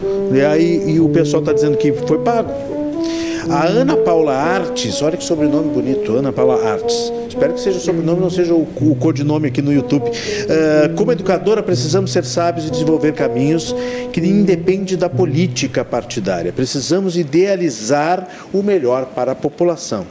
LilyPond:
\new Staff \with { instrumentName = "tuba" } { \time 4/4 \tempo 4 = 123 g2 d4 a4 | b4 cis'8 d'8 e'4 e4 | a4 b4 cis'4 d'4 | gis4 a4 ais4 b4 |
e4 fis4 b,2 | b8 ais8 gis8 fis8 e4 fis4 | b,2 b4 ais4 | b4 e4 fis4 b,4 | }